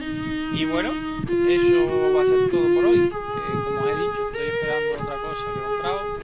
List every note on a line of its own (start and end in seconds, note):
0.00 1.24 D#4
1.28 1.88 F4
1.88 2.49 F#4
2.50 3.11 F4
3.11 4.34 G#4
4.34 4.95 A#4
4.98 6.21 G#4